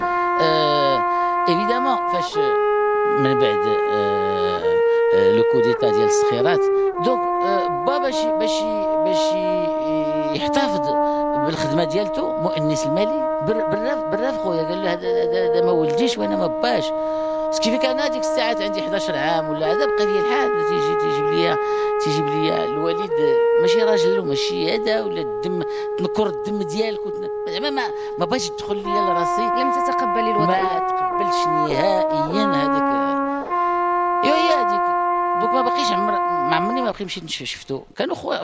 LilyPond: \new Staff \with { instrumentName = "trombone" } { \time 4/4 \tempo 4 = 52 f'2 gis'2 | ais'4 gis'8 g'8 f'4 dis'4~ | dis'4 d'4 dis'2~ | dis'4 ais4 dis'2~ |
dis'4 gis'2. | ais'4 gis'2.~ | gis'4 f'4. fis'8 f'8 dis'8 | cis'4 f'2. | }